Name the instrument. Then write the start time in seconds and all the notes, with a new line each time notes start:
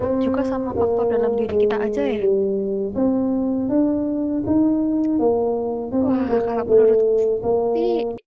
tuba
0.00 C4
0.76 A#3
1.49 G#3
2.20 G3
2.95 C4
3.69 D4
4.46 D#4
5.19 A#3
5.91 C4
6.29 A#3
6.67 A3
7.43 A#3